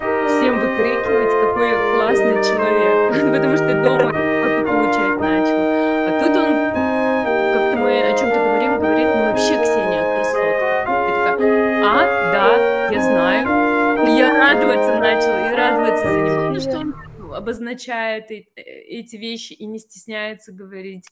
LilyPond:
<<
  \new Staff \with { instrumentName = "trumpet" } { \time 4/4 \tempo 4 = 116 dis''2. d''4 | dis''8 d''8 c''4 ais'2 | dis''4 f''4 g''2~ | g''4 gis''4 g''4 f''4~ |
f''4 g''4 gis''2 | dis''4 f''4 dis''4 f''4 | g''4 gis''4 f''4 g''4 | f''8 g''16 gis''16 g''4 f''8 dis''4. | }
  \new Staff \with { instrumentName = "horn" } { \time 4/4 ais'4 c''2 ais'4~ | ais'4 gis'4 g'2 | ais'1~ | ais'4 c''4 g'4 c''4 |
ais'2 gis'8 ais'8 c''4~ | c''4 gis'2 cis''4~ | cis''4 c''4 ais'2 | c''4 ais'2. | }
  \new Staff \with { instrumentName = "trombone" } { \time 4/4 g'2 f'2 | dis'1 | g'4 f'4 dis'2~ | dis'1 |
d'4 dis'2. | gis'8 fis'8 f'4 gis'2 | ais'4 dis'4 f'4 dis'8 d'8 | dis'2 d'4 g'4 | }
  \new Staff \with { instrumentName = "tuba" } { \time 4/4 dis'8 d'8 c'8 ais8 a4 ais8 gis8 | g4 gis4 dis2 | dis'4 d'4 dis'2 | d'4 c'4 ais4 gis4 |
ais4 dis'8 cis'8 c'8 ais8 gis4~ | gis4 cis'4 c'4 cis'4 | ais4 c'4 d'4 dis'4 | gis4 ais2 dis4 | }
>>